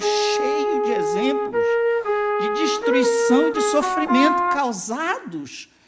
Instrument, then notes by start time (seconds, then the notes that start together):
trombone
0.00 G#4
1.52 A#4
2.04 G#4
2.81 A#4
2.91 B4
3.02 A#4
3.53 G#4
3.80 F#4
4.07 F4